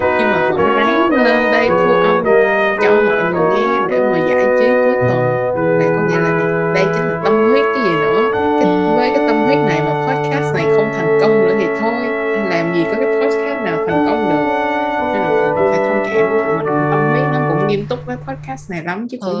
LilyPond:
<<
  \new Staff \with { instrumentName = "trumpet" } { \time 4/4 \tempo 4 = 108 b'4 cis''4 dis''4 cis''4 | dis''4 b'4 cis''4 dis''4~ | dis''2 b'2~ | b'4 cis''2 fis''4~ |
fis''2. e''4~ | e''1~ | e''4 fis''2. | e''2 d''2 | }
  \new Staff \with { instrumentName = "horn" } { \time 4/4 fis'4. e'8 dis'4 gis'4 | ais'4 gis'4 fis'2~ | fis'2 gis'2~ | gis'4 a'2.~ |
a'1~ | a'1~ | a'2. b'4~ | b'4 a'2. | }
  \new Staff \with { instrumentName = "trombone" } { \time 4/4 dis'4 cis'4 b2 | ais4 dis'8 e'8 dis'8 cis'8 b4~ | b2. e'4~ | e'2. d'4~ |
d'2. cis'4~ | cis'1~ | cis'4 d'2.~ | d'4 cis'4 fis'2 | }
  \new Staff \with { instrumentName = "tuba" } { \time 4/4 b4 ais4 b4 f4 | g4 gis4 ais4 b4~ | b4 b,4 e2~ | e4 a2 d'4~ |
d'4 d2 a4~ | a1~ | a4 d'4 cis'4 b8 a8 | g4 a4 d2 | }
>>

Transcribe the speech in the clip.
nhưng mà vẫn ráng lên đây thu âm cho mọi người nghe để mà giải trí cuối tuần là có nghĩa là này đây chính là tâm huyết cái gì nữa. Cái ừ. với cái tâm huyết này mà podcast này không thành công nữa thì thôi làm gì có cái podcast nào thành công được. Nên là mọi người cũng phải thông cảm tụi mình cũng tâm huyết lắm cũng nghiêm túc với podcast này lắm chứ cũng Ừ.